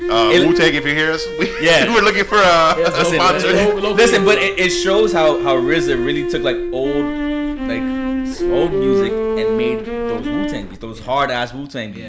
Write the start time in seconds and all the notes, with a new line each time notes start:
0.00 F4
0.73 A#4
2.27 C5
3.40 A#4
3.58 G#4
3.79 G4
4.55 F4
6.83 D4
7.57 C4
8.39 F3
8.71 G3
9.08 A3
9.86 A#3
10.23 D4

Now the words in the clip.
Uh, It- Wu Tang, if you hear us, we, Yeah. we're looking for a, Yes, a listen, sponsor. low- low- listen, but it, it shows how how RZA really took like old, like old music and made those Wu Tang beats, those hard ass Wu Tang Yeah.